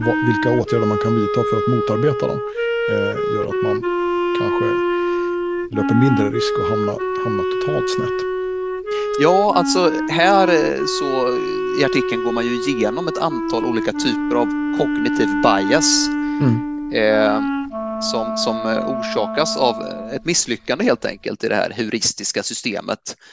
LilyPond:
\new Staff \with { instrumentName = "clarinet" } { \time 4/4 \tempo 4 = 95 dis'4 gis'2. | ais'4 gis'8 fis'8 f'2~ | f'4 cis'4 gis'4 fis'4~ | fis'2 gis'4 cis'8 dis'8 |
e'4 fis'2.~ | fis'4 e'4 d'2~ | d'2. cis'4 | a1 | }